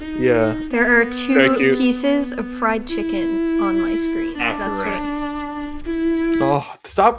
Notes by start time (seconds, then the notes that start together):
0.00 D#4
0.70 B3
2.89 E4
4.34 D4
5.86 E4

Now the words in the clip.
yeah. There are two pieces of fried chicken on my screen. That's what I see. Oh, stop!